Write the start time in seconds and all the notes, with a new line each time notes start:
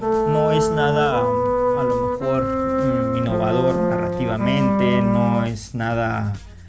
0.00 A3
1.09 B3
2.19 C4
3.27 F3
4.37 G3